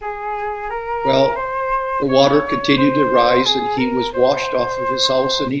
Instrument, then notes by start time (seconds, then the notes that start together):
flute
0.01 G#4
0.70 A#4
1.35 C5
2.08 C#5
2.76 C5
3.44 G#4
3.77 A#4
4.13 C5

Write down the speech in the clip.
Well, the water continued to rise, and he was washed off of his house and he